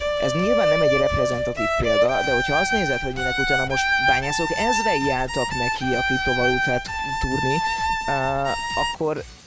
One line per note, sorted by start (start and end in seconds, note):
0.00 1.55 D5
1.56 1.82 E5
1.84 2.08 D5
2.08 3.13 G5
3.16 3.69 F#5
3.70 4.22 G5
4.22 5.27 A5
5.27 5.50 A#5
5.50 5.77 A5
5.80 6.85 G5
6.87 8.44 A5
8.44 8.95 A#5